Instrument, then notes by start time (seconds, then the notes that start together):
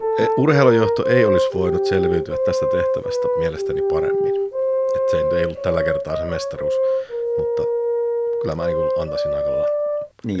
horn
0.00 A4
0.51 A#4
1.01 C5
1.51 G4
2.28 C5
3.02 B4
3.54 G4
4.51 C5
5.54 C#5
6.07 D#5
6.29 C#5
6.55 C5
7.09 A#4
8.57 C5
9.06 D5